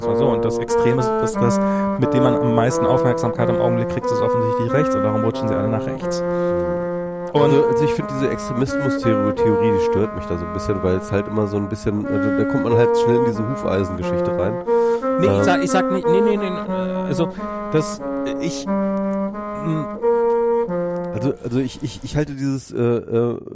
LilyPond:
\new Staff \with { instrumentName = "bassoon" } { \time 4/4 \tempo 4 = 90 ais,4 ais8 a8 g4 d4 | e4 f4 b4 c'4 | c4 f2 ais4 | gis4 cis'8 c'8 ais4 gis4~ |
gis2 cis'4 ais4 | gis4 f4 ais8 c'8 cis'8 c'8 | ais8 gis8 fis4 gis4 cis4 | g4 gis4 ais4 f4 | }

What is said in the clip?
es mal so. Und das Extrem ist das, das, mit dem man am meisten Aufmerksamkeit im Augenblick kriegt, ist offensichtlich rechts und darum rutschen sie alle nach rechts. Hm. Und also, also ich finde diese Extremismus-Theorie, die stört mich da so ein bisschen, weil es halt immer so ein bisschen, also da kommt man halt schnell in diese Hufeisengeschichte rein. Nee, ähm, ich sag, ich sag nicht, nee, nee, nee, also das, ich, also, also ich, ich, ich halte dieses äh, äh,